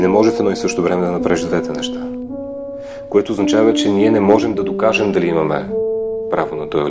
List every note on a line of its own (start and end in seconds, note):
0.00 1.13 A#3
1.17 2.28 B3
2.28 3.37 C#4
3.37 4.50 D4
4.54 5.67 G3
5.67 6.80 A3